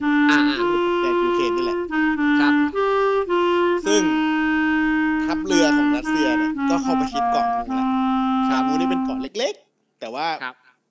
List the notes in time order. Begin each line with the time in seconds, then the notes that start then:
0.00 D4
0.55 F4
1.89 D#4
2.16 D4
2.72 G4
3.26 F4
3.82 D#4
5.46 D4
6.01 D#4
6.54 C#4
6.81 C4
7.11 A#3
7.66 C4